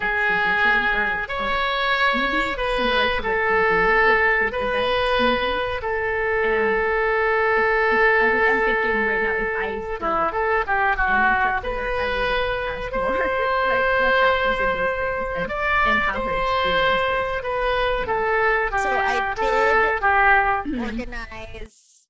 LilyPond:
\new Staff \with { instrumentName = "oboe" } { \time 4/4 \tempo 4 = 93 gis'2 cis''2 | b'4 a'2 b'4~ | b'4 a'2.~ | a'2.~ a'8 e'8 |
a'8 g'8 fis'4 b'2 | c''1 | d''4 c''2 b'4 | a'4 g'4 a'4 g'4 | }